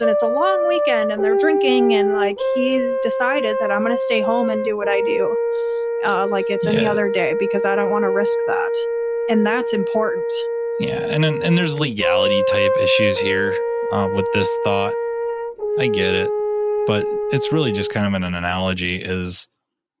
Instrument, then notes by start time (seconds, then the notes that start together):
horn
0.00 D5
1.17 G4
2.37 C5
4.81 A#4
11.99 C5
13.16 A#4
15.58 G#4